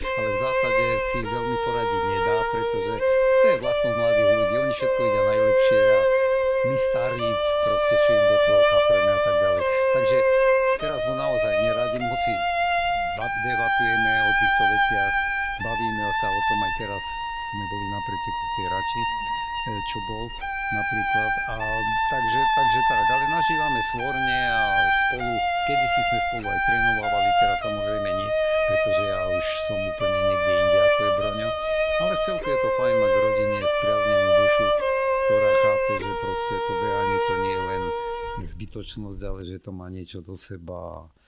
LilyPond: \new Staff \with { instrumentName = "violin" } { \time 4/4 \tempo 4 = 50 c''4 ais'4. c''8 d''4 | c''2 d''2 | c''4 dis''4 f''4 g''4~ | g''4 a''4 ais''2~ |
ais''4 g''4 a''2 | g''4 f''4 g''8 f''8 dis''4~ | dis''4 d''4 dis''4 c''4 | d''4 c''4 ais'2 | }